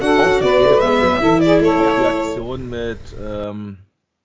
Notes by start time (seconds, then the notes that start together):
0.00 D4 F#4 A4 F#5
0.21 C#4
0.40 B3 B4 D5
0.62 A3
0.80 G#3 B3 E5
1.00 F#3
1.20 E3 E4 A4
1.40 G#4 D5
1.59 A3 A4 C#5